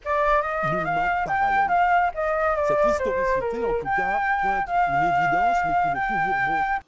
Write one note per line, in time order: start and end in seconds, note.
0.04 0.42 D5
0.42 0.84 D#5
0.84 1.27 F5
1.27 1.68 G5
1.68 2.11 F5
2.14 2.56 D#5
2.56 2.98 D5
2.98 3.40 C5
3.40 3.82 A#4
3.84 4.67 G5
4.67 5.94 F5
5.94 6.79 G5